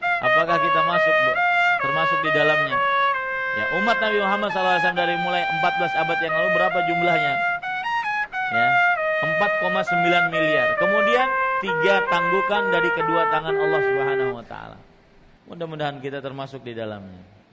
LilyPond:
\new Staff \with { instrumentName = "trumpet" } { \time 4/4 \tempo 4 = 134 f''8 dis''8 cis''4 dis''4 f''4 | cis''4 dis''4 cis''4 c''4~ | c''2 gis''4 g''4~ | g''2 dis''4 f''4~ |
f''4 fis''8 ais''8 gis''8 fis''8 f''4 | dis''2 f''4 dis''4 | d''4 c''4 ais'4 c''4 | ais'4 a'4 g'2 | }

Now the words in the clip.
apakah kita masuk termasuk di dalamnya? Ya, umat Nabi Muhammad wasallam dari mulai 14 abad yang lalu berapa jumlahnya? Ya, 4,9 miliar. Kemudian tiga tanggukan dari kedua tangan Allah Subhanahu wa taala. Mudah-mudahan kita termasuk di dalamnya.